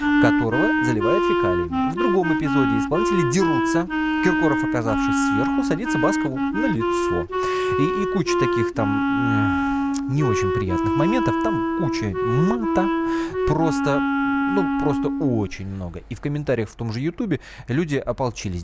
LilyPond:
\new Staff \with { instrumentName = "clarinet" } { \time 4/4 \tempo 4 = 124 d'4 dis'4 f'4. c'8 | f'8 dis'8 cis'4 f'4 e'4 | dis'2 cis'2 | dis'4 cis'8 dis'8 f'4 fis'4~ |
fis'4 f'4 cis'2~ | cis'4 fis'4 e'2~ | e'4 fis'4 e'4. fis'8 | cis'1 | }